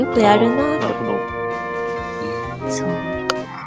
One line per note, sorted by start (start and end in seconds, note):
0.00 0.43 C4
0.00 0.86 F4
0.00 0.88 A4
0.00 0.43 F5
0.43 2.58 F4
0.43 0.86 D#5
0.86 2.59 A#3
0.86 2.58 A#4
0.86 2.57 D5
2.58 3.45 C4
2.58 3.44 D#4
2.58 3.01 G#4
2.58 3.45 D#5
3.01 3.44 F#4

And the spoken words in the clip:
よくやるなってなるほど。そう。